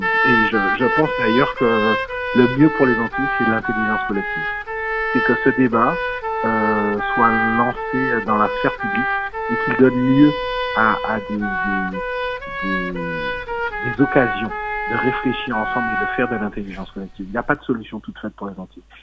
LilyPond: \new Staff \with { instrumentName = "oboe" } { \time 4/4 \tempo 4 = 116 a'4 g'8 a'8 b'4 c''4 | b'4 a'4 g'4 fis'4 | gis'4 a'2 b'4 | a'4. g'4. a'4 |
b'4 g'4 a'4 b'4~ | b'2 fis'4 b'4 | cis''4 b'4 ais'8 gis'8 fis'4 | gis'2 fis'2 | }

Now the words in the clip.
et je, je pense d'ailleurs que le mieux pour les Antilles, c'est l'intelligence collective c'est que ce débat euh, soit lancé dans la sphère publique et qu'il donne lieu à, des, occasions de réfléchir ensemble et de faire de l'intelligence collective. Il n'y a pas de solution toute faite pour les Antilles.